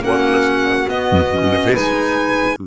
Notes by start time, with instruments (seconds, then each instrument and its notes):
0.00 double bass A#3, clarinet C#4, saxophone F#4, violin F#5
0.87 clarinet B3, double bass B3, violin D#5
1.31 clarinet C#4
1.71 double bass G#3, clarinet D#4, saxophone B4, violin G#5